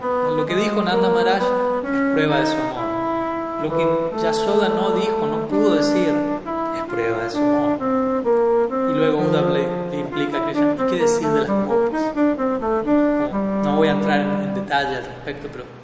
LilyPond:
\new Staff \with { instrumentName = "bassoon" } { \time 4/4 \tempo 4 = 131 b4 gis4 ais4 b4 | cis'4 dis'4 e'2 | e4 a2. | d'2 e'4 f'4 |
d'4 c'4 ais4 c'4 | f2 f'8 e'8 d'8 c'8 | ais8 a8 g8 ais8 dis'8 d'8 c'8 a8 | d'4 g2. | }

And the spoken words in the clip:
Lo que dijo Nanda Maharaj es prueba de su amor. Lo que Yasoda no dijo, no pudo decir, es prueba de su amor. Y luego Uddhav le, implica a Krishna, ¿y qué decir de las? Como, no voy a entrar en, detalle al respecto, pero